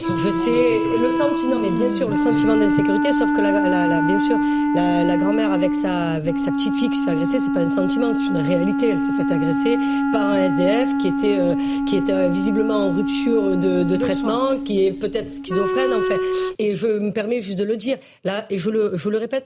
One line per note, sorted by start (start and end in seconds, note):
0.00 2.05 E4
2.05 6.19 D4
6.22 15.48 C#4
15.48 16.51 F#4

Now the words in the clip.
je sais le sentiment. Non, mais bien sûr le sentiment d'insécurité. Sauf que la, la, la bien sûr la, la grand-mère avec sa avec sa petite fille qui se fait agresser, c'est pas un sentiment, c'est une réalité. Elle s'est fait agresser par un SDF qui était euh, qui était visiblement en rupture de, de traitement, qui est peut-être schizophrène en fait. Et je me permets juste de le dire là, et je le je le répète